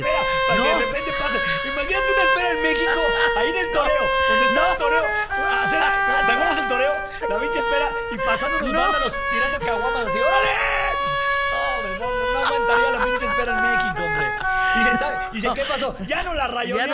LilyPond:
\new Staff \with { instrumentName = "oboe" } { \time 4/4 \tempo 4 = 125 c''2 cis''2 | c''4 ais'2. | c''2 ais'8 gis'8 g'4~ | g'2. ais'4~ |
ais'4 c''8 cis''8 dis''4 cis''4 | ais'4 c''4 cis''2~ | cis''4 b'4 ais'4 b'8 cis''8 | fis'4 gis'4 fis'2 | }